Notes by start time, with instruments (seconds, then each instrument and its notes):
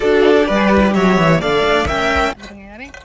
0.00 cello D4, viola F#4, violin A4 D5
0.46 cello G3, viola G4, violin B4
0.93 cello F#3, violin C#5 E5
1.17 cello E3
1.40 cello D3, viola A4, violin D5 F5
1.64 cello D4
1.86 cello C#4, viola A#4, violin E5 G5